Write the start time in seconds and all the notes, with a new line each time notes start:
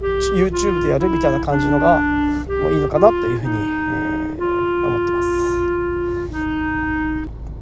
0.00 G4
0.49 F4
0.96 E4
1.48 D4
2.46 G4
2.91 F4
3.40 D#4
4.36 F4
6.29 D#4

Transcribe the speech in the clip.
YouTube でやるみたいな感じのが もういいのかなというふうに、えー、思ってます。